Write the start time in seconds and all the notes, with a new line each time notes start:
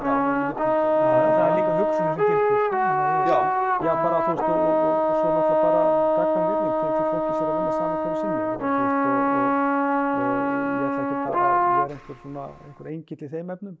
0.00 C#4
0.58 D#4
2.17 G#4
2.71 F#4
3.81 E4
4.40 D#4
8.59 C#4
11.33 F4